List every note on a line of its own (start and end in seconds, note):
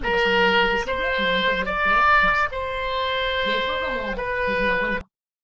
0.02 0.86 A#4
0.87 1.65 C5
1.65 2.48 D5
2.51 4.17 C5
4.17 5.00 B4